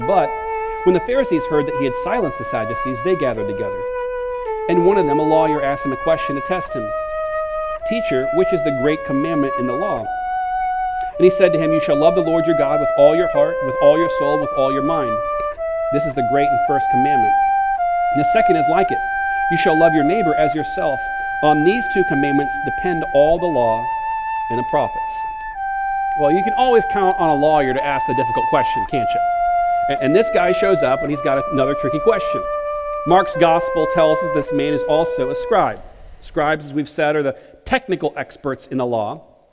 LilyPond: \new Staff \with { instrumentName = "flute" } { \time 4/4 \tempo 4 = 54 a'4 b'4 cis''4 b'4 | a'4 cis''4 dis''4 e''4 | cis''4 fis''4 d''4 e''4 | c''4 d''4 e''8 f''8 g''4 |
f''4 g''4 f''8 g''4.~ | g''4 a''2 g''4~ | g''4 a''4 f''4 e''4 | d''2 c''4 b'4 | }